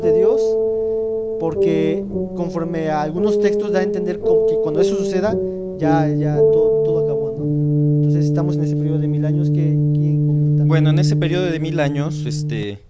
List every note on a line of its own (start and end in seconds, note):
0.00 1.54 A3
1.54 2.07 G3
2.12 3.15 F#3
3.15 4.21 G#3
4.22 4.73 A3
4.73 5.26 G3
5.29 5.79 F#3
5.79 6.32 D3
6.33 7.36 A3
7.36 12.62 D3